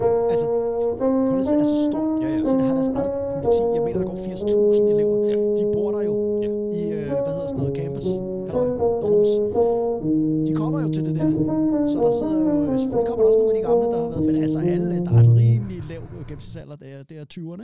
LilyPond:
\new Staff \with { instrumentName = "tuba" } { \time 4/4 \tempo 4 = 123 ais2 c'4 d'4 | dis'4 c'4 cis'4 ais4 | fis4 gis2.~ | gis2~ gis8 cis'4 cis8~ |
cis8 fis4 b8 ais8 gis4 ais8~ | ais8 dis2~ dis8 dis'16 dis16 dis'8 | d'8 ais8 dis'8 d'8 c'8 ais8 a4 | ais4 dis4 f4 ais,4 | }